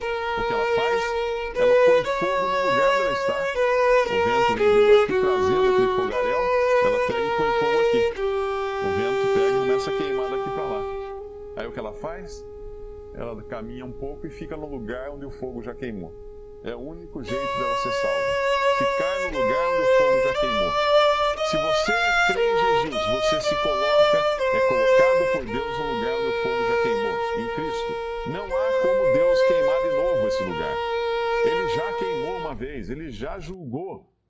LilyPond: \new Staff \with { instrumentName = "violin" } { \time 4/4 \tempo 4 = 59 ais'4. b'8 cis''4. b'8 | ais'8 gis'8 fis'4 b'4 ais'4 | g'2. gis'4~ | gis'1~ |
gis'4 cis''2 c''4 | d''4 dis''8 f''8 ais'8 dis''8 d''4 | c''4 ais'2. | c''2 ais'2 | }